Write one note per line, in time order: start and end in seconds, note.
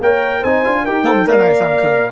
0.00 0.42 A#3
0.00 0.45 A#4
0.00 0.39 C#5
0.00 0.43 G5
0.39 0.65 C4
0.39 0.64 D#4
0.39 0.82 C5
0.39 0.85 G#5
0.64 0.87 D4
0.64 0.86 F4
0.83 1.28 D#4
0.83 1.05 G4
0.83 1.04 A#4
0.83 1.27 G5
1.04 1.25 A4
1.04 1.25 C5
1.25 2.10 A#3
1.25 2.10 A#4
1.25 2.10 D5
1.25 2.10 F5